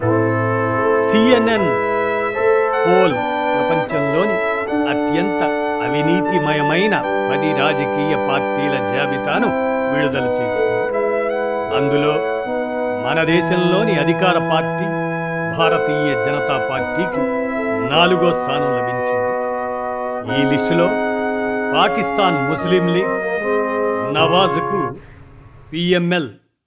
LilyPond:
<<
  \new Staff \with { instrumentName = "trumpet" } { \time 4/4 \tempo 4 = 77 a'2 e''4. fis''8 | g''4 e''4 fis''2 | a''4 g''2.~ | g''4 fis''4 e''8 fis''4.~ |
fis''4 gis''2. | fis''2 e''4 dis''4~ | dis''2 fis''2 | f''4 dis''2 cis''4 | }
  \new Staff \with { instrumentName = "horn" } { \time 4/4 e'2 b'4 c''4 | b'4 a'2.~ | a'4 b'2. | c''4 b'2 cis''4 |
b'1 | c''4. b'4 a'8 b'4~ | b'2 gis'2~ | gis'4 ais'4 gis'2 | }
  \new Staff \with { instrumentName = "trombone" } { \time 4/4 c'2 e'4 a'4 | d'4 e'4 d'2~ | d'1 | e'4 dis'4 e'2 |
dis'4 e'2.~ | e'4. dis'8 e'4 fis'4~ | fis'2 dis'2 | cis'4. c'16 ais16 c'4 f'4 | }
  \new Staff \with { instrumentName = "tuba" } { \time 4/4 a,4 a4 gis4 a4 | b4 cis'4 d'2 | fis4 g2. | c'4 b8 a8 gis4 a4 |
b4 e2. | a4. b8 c'4 b4~ | b2 c'2 | cis'4 fis4 gis4 cis4 | }
>>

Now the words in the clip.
సిఎన్ఎన్ పోల్ ప్రపంచంలోని అత్యంత అవినీతిమయమైన పది రాజకీయ పార్టీల జాబితాను విడుదల చేసింది. అందులో మన దేశంలోని అధికార పార్టీ భారతీయ జనతా పార్టీకి నాలుగో స్థానం లభించింది. ఈ లిస్టులో పాకిస్తాన్ ముస్లిం లీగ్ నవాజ్కు పిఎంఎల్